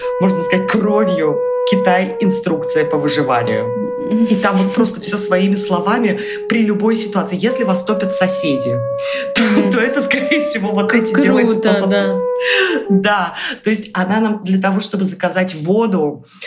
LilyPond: \new Staff \with { instrumentName = "horn" } { \time 4/4 \tempo 4 = 147 b'2 cis''4 b'4~ | b'4 ais'4 b'2~ | b'1~ | b'16 gis'2.~ gis'8.~ |
gis'2~ gis'16 c''4 cis''8.~ | cis''2. b'4 | cis''4 d''4 a'2~ | a'4 b'2 a'8 g'8 | }